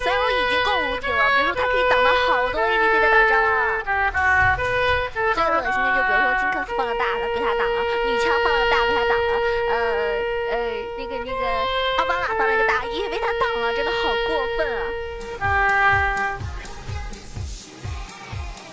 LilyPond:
\new Staff \with { instrumentName = "oboe" } { \time 4/4 \tempo 4 = 117 b'2 cis''4 b'4~ | b'4 a'2~ a'8 g'8 | fis'4 b'4 a'8 e'8 fis'4~ | fis'4 ais'2.~ |
ais'1~ | ais'2 c''2 | a'4 ais'2.~ | ais'2 g'2 | }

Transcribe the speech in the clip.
虽然说已经够无敌了，比如说他可以挡到好多 ADC 的大招啊。最恶心的就比如说金克斯放了大的被他挡了，女枪放了个大被他挡了，呃呃那个那个奥巴马放了一个大也被他挡了，真的好过分啊！